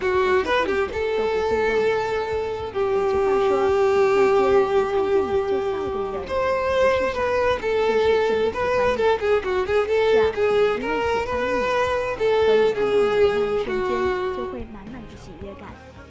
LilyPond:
\new Staff \with { instrumentName = "violin" } { \time 4/4 \tempo 4 = 132 fis'4 b'8 g'8 a'2~ | a'2 g'2~ | g'1~ | g'4.~ g'16 c''2 b'16~ |
b'8. a'2 b'4 a'16~ | a'16 gis'8 fis'8 gis'8 a'4 gis'4 ais'16~ | ais'8. b'2 a'4~ a'16 | gis'2 fis'2 | }